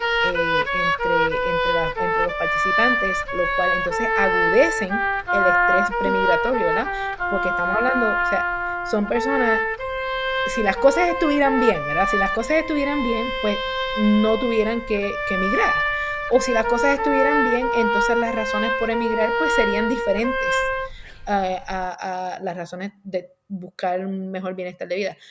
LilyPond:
\new Staff \with { instrumentName = "oboe" } { \time 4/4 \tempo 4 = 92 ais'8 b'8 cis''8 ais'8 b'4 a'8 d''8~ | d''4 cis''4 a'4. g'8 | f'4 ais'4 a'8 g'8 f'4~ | f'2 a'4 c''4~ |
c''8 ais'8 c''8 a'8 d''4 c''4~ | c''2. d''4~ | d''4 c''8 ais'8 a'4 ais'4 | c''4 ais'2 c''4 | }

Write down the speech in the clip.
entre, entre, entre los participantes, lo cual entonces agudecen el estrés premigratorio, ¿verdad? Porque estamos hablando, o sea, son personas, si las cosas estuvieran bien, ¿verdad? Si las cosas estuvieran bien, pues no tuvieran que, emigrar. O si las cosas estuvieran bien, entonces las razones por emigrar pues serían diferentes a, las razones de buscar un mejor bienestar de vida.